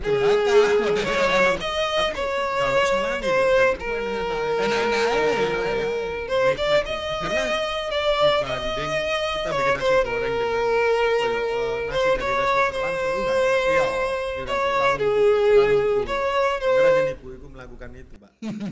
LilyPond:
\new Staff \with { instrumentName = "violin" } { \time 4/4 \tempo 4 = 112 gis'2 cis''4 dis''4 | cis''2 c''4 ais'4~ | ais'2.~ ais'8. c''16~ | c''16 d''8 dis''2 d''4 dis''16~ |
dis''4.~ dis''16 cis''8 c''8 ais'4~ ais'16~ | ais'2~ ais'16 c''8 cis''4 c''16~ | c''2. cis''4 | gis'2 cis''4 c''4 | }